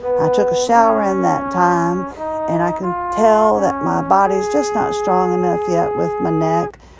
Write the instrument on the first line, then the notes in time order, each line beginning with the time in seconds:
trombone
0.00 B3
0.73 C#4
2.15 D#4
2.82 F4
3.54 C#4
4.24 G#4